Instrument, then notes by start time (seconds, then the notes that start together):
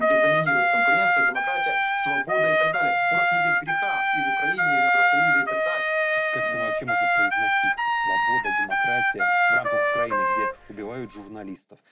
trumpet
0.00 D#5
0.45 F5
1.34 G5
2.27 D#5
2.73 F5
3.66 G5
4.57 F5
5.46 D#5
6.87 F5
7.30 G5
7.77 A#5
8.44 G#5
8.70 G5
9.18 F5
9.63 D5
10.10 C5